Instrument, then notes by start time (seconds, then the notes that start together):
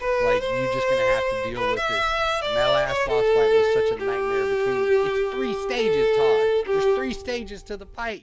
violin
0.00 B4
0.41 C5
1.55 B4
1.76 E5
2.41 D5
2.87 C#5
3.08 A4
3.99 G4
5.76 A4
6.66 G4